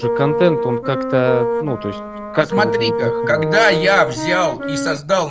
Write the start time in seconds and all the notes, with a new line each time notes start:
0.00 A#3
0.81 C4
1.24 A#3
1.64 G#3
2.49 A#3
3.33 D#3
4.15 D#4
4.57 C#4